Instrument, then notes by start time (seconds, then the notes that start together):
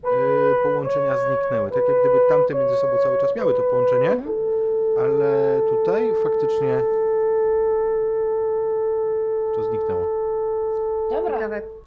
horn
0.03 B4
0.84 C#5
1.71 B4
2.51 C#5
3.37 B4
4.25 A4